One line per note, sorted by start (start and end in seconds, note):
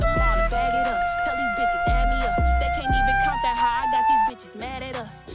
0.01 0.50 E5
0.51 2.83 F5
2.83 3.31 G5
3.31 3.80 A#5
3.80 4.29 A5